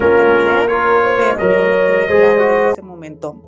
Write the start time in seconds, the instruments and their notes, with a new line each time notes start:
0.00 tuba A#3, trombone C#4, horn F4, trumpet A#4
0.67 trombone F4, horn A#4, trumpet C#5
1.03 horn C5
1.37 tuba F#3, trombone A#4, horn C#5, trumpet D#5
2.07 tuba G#3, trombone G#4, horn C5
2.39 trombone F#4